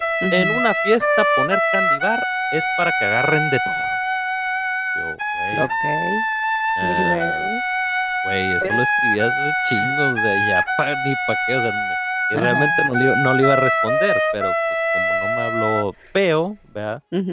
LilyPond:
\new Staff \with { instrumentName = "trumpet" } { \time 4/4 \tempo 4 = 121 e''2 d''4 e''4 | fis''1~ | fis''2~ fis''8 gis''4 a''8~ | a''2~ a''8 fis''4.~ |
fis''4. gis''4 fis''4.~ | fis''8 gis''4 fis''2~ fis''8~ | fis''4 gis''4 fis''4 e''4 | dis''4 e''2. | }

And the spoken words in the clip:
en una fiesta poner candy bar es para que agarren de todo. Yo, güey, Ok. Luego. güey, eso Pues- lo escribías hace chingos, o sea, ya pa- ni para qué, o sea, y realmente no le, iba- no le iba a responder, pero pues como no me habló feo, ¿verdad?